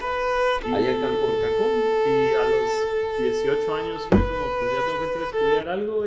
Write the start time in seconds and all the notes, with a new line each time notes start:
0.00 B4
0.62 A4
4.12 B4
5.32 A4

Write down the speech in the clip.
Y, Allá en Cancún. en Cancún. Y a los 18 años fue como, pues ya tengo que entrar a estudiar algo